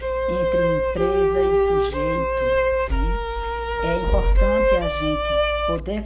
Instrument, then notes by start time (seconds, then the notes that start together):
violin
0.00 C5
0.95 G4
1.92 C5
2.89 A#4
4.36 C5
4.81 D5